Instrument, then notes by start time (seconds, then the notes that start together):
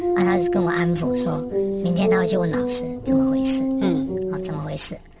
tuba
0.00 F4
1.02 B3
1.51 G3
2.01 A3
2.51 B3
3.06 C4
4.08 F#3